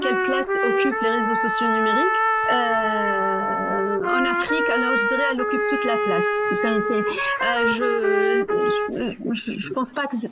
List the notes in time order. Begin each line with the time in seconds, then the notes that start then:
0.00 F#4
0.47 G4
0.91 A4
4.02 F4
4.47 A#4
5.38 G#4
7.16 C#5
7.39 C5
7.55 A#4
7.80 G#4
8.02 G4
8.48 G#4